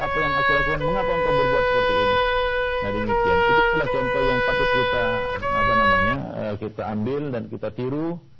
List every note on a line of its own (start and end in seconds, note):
0.00 0.77 C#5
0.79 3.07 B4
3.07 3.84 A#4
3.85 5.38 B4
5.41 6.16 C#5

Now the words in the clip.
apa yang aku lakukan, mengapa engkau berbuat seperti ini? Nah demikian, itulah contoh yang patut kita apa namanya eh, kita ambil dan kita tiru